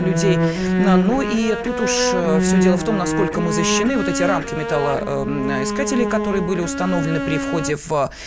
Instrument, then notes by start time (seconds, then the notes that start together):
cello
0.00 E3
0.55 F#3
1.15 G#3
1.37 A#3
1.67 B3
2.23 F#3
2.77 D#3
3.34 G#3
3.86 C#4
4.42 A#3
4.98 G#3
6.62 C#4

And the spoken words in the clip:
людей. Ну и тут уж э, все дело в том, насколько мы защищены. Вот эти рамки металлоискателей, которые были установлены при входе в